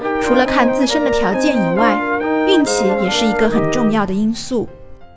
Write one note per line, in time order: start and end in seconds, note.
0.00 0.22 D#4
0.00 0.24 G4
0.00 0.44 A#4
0.00 0.47 G5
0.23 0.45 D4
0.23 0.45 F4
0.44 0.89 C4
0.44 0.88 D#4
0.44 0.86 C5
0.44 0.68 G#5
0.68 0.79 G5
0.80 0.90 G#5
0.86 1.33 A#3
0.86 1.30 A#4
0.86 1.30 D5
0.86 1.33 A#5
1.30 1.76 C4
1.30 1.74 D#4
1.30 1.98 C5
1.30 1.55 G#5
1.55 1.76 G5
1.76 2.20 D4
1.76 2.20 F4
1.76 2.19 F5
1.98 2.64 A#4
2.19 2.64 D#4
2.19 2.87 D#4
2.19 2.63 G5
2.64 3.07 G#3
2.64 3.07 C5
2.64 3.50 F5
2.87 2.97 D4
2.97 3.06 C4
3.06 3.48 A#3
3.06 3.50 D4
3.06 3.97 A#4
3.48 3.92 D#3
3.48 3.97 G4
3.48 3.94 D#5